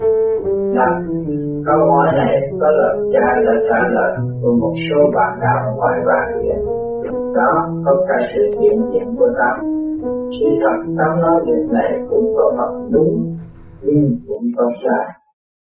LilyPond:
\new Staff \with { instrumentName = "tuba" } { \time 4/4 \tempo 4 = 144 a4 g4 f8 e8 d4 | e4 cis4 fis4 gis4 | a4 fis4 b,4 e4 | fis4 b,4 b4 ais8 gis8 |
ais4 b4 e4 fis4 | gis8 ais8 b4 cis'4 dis'4 | b4 e'4 e4 e'8 dis'8 | cis'8 b8 a4 b4 e4 | }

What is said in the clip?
đặt câu hỏi này có lập cha đã trả lời của một số bạn đạo ngoài bà địa đó có cả sự hiện diện của tâm. Sự thật tâm nói việc này cũng có phần đúng nhưng cũng có sai.